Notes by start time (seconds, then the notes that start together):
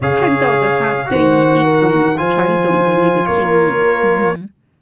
0.00 C#3 G#4 C#5 F5
1.06 D#3 F#4 C5 F#5
1.63 A#4
2.17 F3 F4 C5 G#5
3.26 A#3 A#4 C#5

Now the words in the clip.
看到的，他对于一种传统的那个敬意，嗯哼，